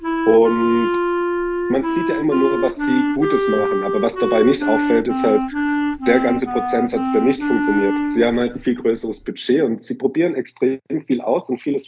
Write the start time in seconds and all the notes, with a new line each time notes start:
0.00 E4
0.41 F4
1.79 E4
2.28 F4
2.75 D4
3.18 G4
4.12 F#4
4.56 D4
5.05 C4
5.50 D4
5.97 C4
6.42 B3
6.92 C4
7.37 D4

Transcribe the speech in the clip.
Und man sieht ja immer nur, was sie Gutes machen. Aber was dabei nicht auffällt, ist halt, der ganze Prozentsatz, der nicht funktioniert. Sie haben halt ein viel größeres Budget und sie probieren extrem viel aus und vieles